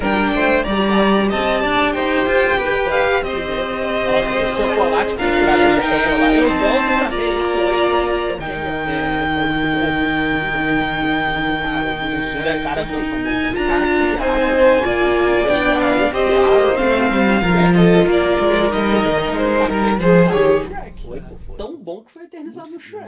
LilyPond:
<<
  \new Staff \with { instrumentName = "violin" } { \time 4/4 \tempo 4 = 93 g''4 ais''4 a''4 g''4~ | g''8 f''8 dis''2. | f''4 g''4 a''4 ais''4~ | ais''4 g''2.~ |
g''1~ | g''8 gis''8 ais''4 gis''2 | g''8 f''8 dis''4 f''4. dis''8 | d''4 dis''4 c''8 ais'8 c''8 cis''8 | }
  \new Staff \with { instrumentName = "violin" } { \time 4/4 ais'8 c''8 d''4 dis''8 d''8 c''4 | b'4 c''2. | ais'2 c''4 d''4~ | d''4 ais'2.~ |
ais'1~ | ais'2 c''4 d''4~ | d''4 c''2 ais'8 a'8 | ais'2. gis'4 | }
  \new Staff \with { instrumentName = "viola" } { \time 4/4 d'4 g'2.~ | g'2. gis'4 | f'4 dis'2 f'4~ | f'4 dis'2.~ |
dis'1~ | dis'4 f'4 dis'4 f'4 | d'4 g'4 c'4 f'4~ | f'4 dis'2 gis'8 g'8 | }
  \new Staff \with { instrumentName = "cello" } { \time 4/4 g8 a8 g4 c'8 d'8 dis'8 f'8 | g'4 c'2. | d'4 dis'4 c'4 ais4~ | ais4 dis2.~ |
dis1 | dis'4 d'4 c'4 ais4 | b4 c'8 ais8 a8 g8 f4 | ais8 gis8 g8 dis8 gis8 g8 f8 dis8 | }
>>